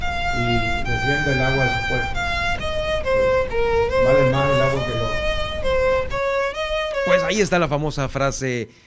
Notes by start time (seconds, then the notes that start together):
0.00 F5
0.84 G5
2.14 F5
2.60 D#5
3.03 C5
3.50 A#4
3.89 C5
4.32 C#5
4.76 D#5
5.62 C5
6.10 C#5
6.53 D#5
6.93 C#5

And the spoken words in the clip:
y defienda el agua de su pueblo. Vale más el agua que el oro. Pues ahí está la famosa frase,